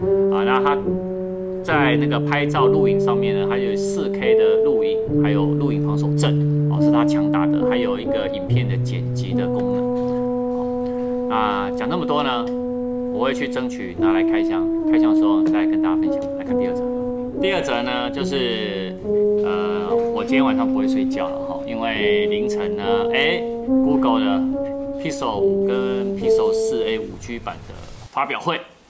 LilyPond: \new Staff \with { instrumentName = "tuba" } { \time 4/4 \tempo 4 = 71 g4 fis4 d4 g4~ | g4 a4 d2 | d'4 b8 cis'8 b,4 b4~ | b1~ |
b8 e'4 dis'4. cis'8 b8~ | b8 cis'4 fis4 gis4 ais8 | c'4 cis'4 gis4 ais4 | c'4 cis'4 g4 a4 | }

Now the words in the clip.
啊，那它 在那个拍照录影上面呢，它有四 K 的录影，还有录影防手震，哦，是它强大的，还有一个影片的剪辑的功能，好，那讲那么多呢，我会去争取拿来开箱，开箱的时候再跟大家分享。来看第二则，第二则呢就是，呃，我今天晚上不会睡觉了哈，因为凌晨呢，哎，Google 的。Pixel 五跟 Pixel 四 A 五 G 版的 发表会，